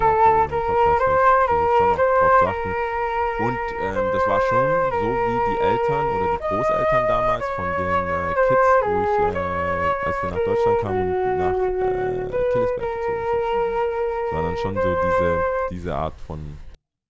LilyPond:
\new Staff \with { instrumentName = "flute" } { \time 4/4 \tempo 4 = 122 a'4 ais'4 c''4 ais'4 | c''4 ais'2. | c''2 ais'2~ | ais'4 dis''2 cis''4~ |
cis''4 c''4 gis'4 cis''4~ | cis''4 ais'4 fis'2~ | fis'4 b'4 ais'2~ | ais'2 c''2 | }